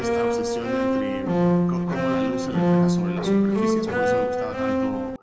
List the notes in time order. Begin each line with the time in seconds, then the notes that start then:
0.00 A#3
0.63 C4
1.27 F3
1.94 C4
2.54 F3
3.24 G3
3.56 A3
3.90 B3
4.52 C4